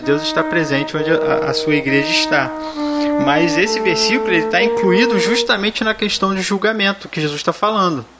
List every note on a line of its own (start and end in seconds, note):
0.00 0.91 D#4
0.93 1.83 D#3
1.85 2.74 D#4
2.74 3.63 D4
3.63 4.54 A3
4.56 5.47 A#3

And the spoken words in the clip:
Deus está presente onde a, a sua igreja está. Mas esse versículo ele está incluído justamente na questão de julgamento que Jesus está falando.